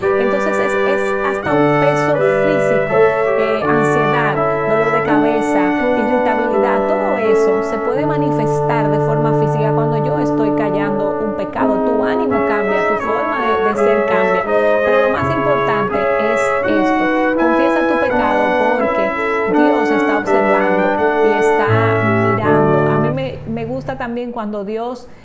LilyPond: <<
  \new Staff \with { instrumentName = "trumpet" } { \time 4/4 \tempo 4 = 83 d''2 fis''4 e''4~ | e''4 d''4 e''4 fis''4~ | fis''4 e''2 fis''4~ | fis''1~ |
fis''4 e''4 cis''4 e''4 | dis''4 cis''4 e''4 fis''4 | gis''4 fis''4 e''4 fis''4 | e''8 fis''16 g''16 fis''4 e''4 d''4 | }
  \new Staff \with { instrumentName = "horn" } { \time 4/4 b'2 d''2 | cis''4 a'2. | b'2 a'2~ | a'1 |
gis'2 a'4 cis''4 | c''4 gis'4 cis''4. b'8~ | b'2~ b'8 a'4. | b'4 a'4. g'8 fis'4 | }
  \new Staff \with { instrumentName = "trombone" } { \time 4/4 g'2 a'4 b'4 | a'8 g'8 fis'4 e'4 d'4~ | d'2 cis'4 d'4~ | d'1 |
dis'4 cis'8 dis'8 e'8 fis'8 gis'8 a'8 | dis'8 gis'8 e'4 gis'4 fis'4 | e'4 d'4 e'4 d'8 cis'8 | d'2 cis'4 a4 | }
  \new Staff \with { instrumentName = "tuba" } { \time 4/4 g2 d4 g4 | a4 d4 cis'4 d'4 | b4 g4 a4 d4~ | d2 d'4 cis'4 |
c'4 cis'4 a4 gis8 fis8 | gis4 cis4 cis'4 dis'4 | e'4 b4 cis'4 d'4 | g4 a4 a,4 d4 | }
>>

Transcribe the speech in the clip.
Entonces es, es hasta un peso físico, eh, ansiedad, dolor de cabeza, irritabilidad, todo eso se puede manifestar de forma física cuando yo estoy callando un pecado, tu ánimo cambia, tu forma de, ser cambia. Pero lo más importante es esto, confiesa tu pecado porque Dios está observando y está mirando. A mí me, me gusta también cuando Dios